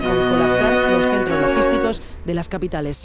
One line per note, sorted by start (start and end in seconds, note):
0.00 0.63 B2
0.00 1.27 B3
0.00 1.94 F#4
0.00 1.26 D#5
0.64 1.26 B3
1.26 1.89 A#3
1.26 1.90 C#4
1.26 1.92 C#5